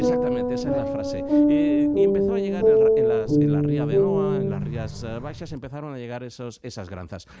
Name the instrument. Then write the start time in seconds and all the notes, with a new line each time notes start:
tuba
0.00 B3
0.66 C#4
1.29 D4
1.94 G3
2.60 A3
3.28 D3
3.90 G3